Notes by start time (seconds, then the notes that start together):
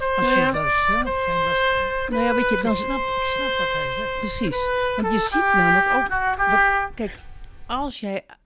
0.00 C5
0.52 D5
1.05 C5
2.11 B4
2.65 C5
4.51 B4
5.02 A4
5.31 G4
6.10 F#4
6.37 G4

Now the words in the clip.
Als Nou ja. je daar zelf geen last van hebt. Nou ja, weet je, Dus dan, ik, snap, ik snap wat hij zegt. Precies. Want je ziet namelijk ook. Wat, kijk, als jij